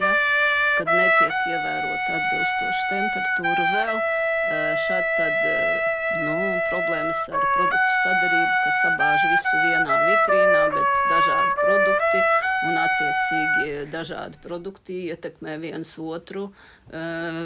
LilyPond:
\new Staff \with { instrumentName = "trumpet" } { \time 4/4 \tempo 4 = 140 d''2 e''4 fis''4~ | fis''1 | g''4 e''2.~ | e''1~ |
e''4 cis''4 fis''2~ | fis''4 g''4 fis''4 e''4 | d''4 cis''2 d''4 | e''4 fis''2. | }